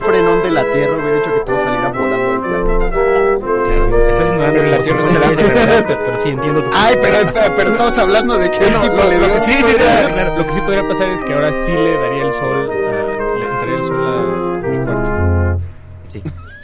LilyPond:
<<
  \new Staff \with { instrumentName = "trumpet" } { \time 4/4 \tempo 4 = 123 c''4 e''4 c''4 d''4 | e''4 d''8 e''16 f''16 e''4 c''4 | d''4 dis''4 d''4 dis''4 | b'4 cis''4 dis''4 f''4 |
fis''4 dis''4 f''2 | g''2 ais''4 dis''4~ | dis''4 d''4 dis''8 d''16 dis''16 c''4~ | c''8 ais'8 gis'4 g'8 f'4. | }
  \new Staff \with { instrumentName = "horn" } { \time 4/4 a'4 b'4 a'4 g'8 f'8 | g'4 a'4 g'4 f'4~ | f'4 g'4 gis'4 ais'4 | gis'4 fis'2 gis'4 |
fis'2 b'4 ais'4~ | ais'2. c''4~ | c''4 ais'2~ ais'8 gis'8 | g'4. f'8 e'4 c'4 | }
  \new Staff \with { instrumentName = "trombone" } { \time 4/4 e'2. d'4 | c'2 ais4 c'4 | ais2 f'4 dis'4~ | dis'4 cis'4 b4 cis'4~ |
cis'4 dis'2 d'4 | dis'4. f'8 g'2 | f'2 dis'4. f'8 | c'2 ais8 gis4. | }
  \new Staff \with { instrumentName = "tuba" } { \time 4/4 a4 gis4 a4 b4 | c'4 f4 g4 a4 | ais4 dis4 f4 g4 | gis4 ais4 b2~ |
b8 ais8 b8 ais8 gis4 ais4 | dis2 dis'4 c'4 | a4 ais8 gis8 g4 gis4 | e4 f4 c4 f,4 | }
>>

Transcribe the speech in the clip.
frenón de la Tierra hubiera hecho que todos salieran volando del planeta. Ah, la verga. Por... Claro, bro, estás ignorando Pero la como Tierra es 50 leyes de plana. gravedad, pero, pero sí entiendo tu Ay, punto. pero, está- pero estamos hablando de que un No, tipo lo, le lo dio... que sí podría, lo que sí podría pasar es que ahora sí le daría el sol, a, le entraría el sol a, a mi cuarto. Sí.